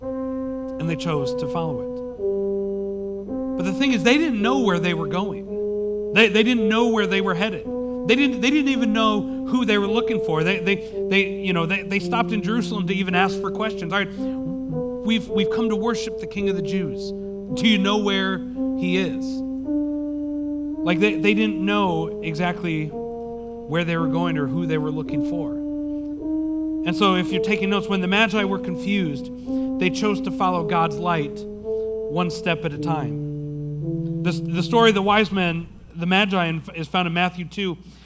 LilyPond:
\new Staff \with { instrumentName = "tuba" } { \time 4/4 \tempo 4 = 55 c'4 b4 g4 c'4 | g4 gis4 a4 b4 | c'4 a4 g4 f4 | g4 c'8 b8 a4 g4 |
b4 c'4 d'4 dis'4 | gis4 ais4 c'4 d'4 | dis'4 a4 b4 c'4 | gis4 a4 d4 e4 | }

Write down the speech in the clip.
And they chose to follow it. But the thing is, they didn't know where they were going, they, they didn't know where they were headed. They didn't, they didn't even know who they were looking for. They, they, they, you know, they, they stopped in Jerusalem to even ask for questions. All right, we've, we've come to worship the King of the Jews. Do you know where he is? Like they, they didn't know exactly where they were going or who they were looking for. And so, if you're taking notes, when the Magi were confused, they chose to follow God's light one step at a time. The, the story of the wise men, the Magi, is found in Matthew 2.